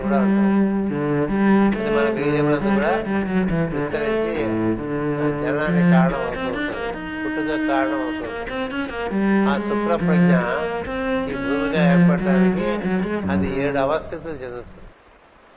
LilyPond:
\new Staff \with { instrumentName = "cello" } { \time 4/4 \tempo 4 = 138 g2 d4 g4 | a4 d4 g8 a8 g8 fis8 | e8 d8 a4 a,4 d4~ | d4 f4 ais8 c'8 d'8 ais8 |
dis'2. ais8 c'8 | cis'8 ais8 g4 gis4 f4 | ais4 c'4 cis'4 f4 | fis4 gis8 fis8 gis8 fis,8 cis4 | }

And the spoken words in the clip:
కూడా అంటాం. అది మన వీర్యమునందు కూడా విస్తరించి జననానికి కారణం అవుతూ ఉంటుంది. పుట్టుక కారణం అవుతూ ఉంటుంది. ఆ శుక్ర ప్రజ్ఞ ఈ భూమిగా ఏర్పడటానికి అది ఏడు అవస్థితులు చెందుతుంది.